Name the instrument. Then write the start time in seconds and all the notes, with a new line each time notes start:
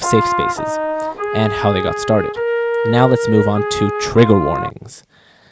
trombone
0.02 F4
0.56 D#4
1.18 G#4
2.35 A#4
3.54 G#4
4.14 F4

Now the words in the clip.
safe spaces and how they got started. Now let's move on to trigger warnings